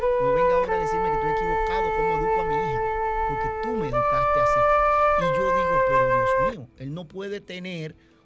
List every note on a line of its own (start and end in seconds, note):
0.00 0.65 B4
0.67 3.92 A4
3.92 5.21 D5
5.21 6.51 C5